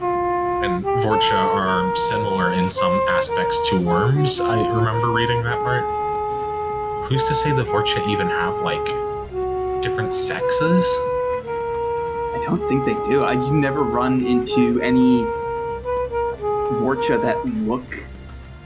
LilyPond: \new Staff \with { instrumentName = "saxophone" } { \time 4/4 \tempo 4 = 110 f'4. g'8 a'4 ais'4~ | ais'4 c''4 ais'4 gis'8 fis'8 | f'4 ais'4 gis'2~ | gis'4 a'4 gis'2~ |
gis'4 fis'2 b'4~ | b'4 ais'2 gis'4~ | gis'2 fis'8 gis'8 ais'4~ | ais'4 b'8 ais'8 gis'4 ais'4 | }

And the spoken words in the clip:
And Vorcha are similar in some aspects to worms. I remember reading that part. Who's to say the Vorcha even have like different sexes? I don't think they do. I you never run into any Vorcha that look.